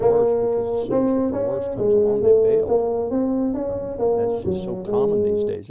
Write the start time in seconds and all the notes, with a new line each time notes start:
0.00 A#3
0.90 C4
1.32 C#4
1.78 G#3
2.21 A3
2.67 A#3
3.10 C4
3.53 C#4
3.98 A#3
4.44 F#3
4.86 G#3